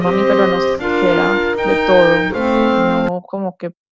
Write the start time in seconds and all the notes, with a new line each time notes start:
0.00 C4 G4 C5 D#5
0.78 D4 F4 A#4 F5
1.54 D#4 G5
2.32 A3 C4 C5 F5